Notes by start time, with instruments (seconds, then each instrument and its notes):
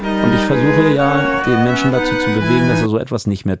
0.00 cello G3, clarinet D#4, oboe A#4, violin D#5
0.50 cello G#3, oboe G#4, violin B4
0.94 cello A#3, clarinet C#4, oboe F#4, violin C#5
1.44 cello B3, clarinet B3, violin D#5
1.67 clarinet C#4, violin E5
1.92 clarinet D#4, oboe B4, violin F#5
2.39 cello E3, clarinet E4, violin G#5
2.63 clarinet D#4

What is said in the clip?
Und ich versuche ja, den Menschen dazu zu bewegen, dass er so etwas nicht mehr